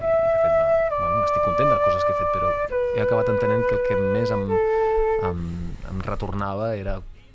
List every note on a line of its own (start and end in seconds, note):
0.00 0.90 E5
0.90 2.69 D5
2.69 4.47 B4
4.47 5.36 A4